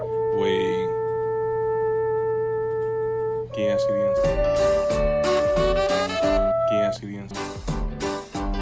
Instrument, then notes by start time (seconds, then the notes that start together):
horn
0.00 A4
3.49 C#5
4.35 D5
6.11 E5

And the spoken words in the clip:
weigh? Can you ask it again? Can you ask it again?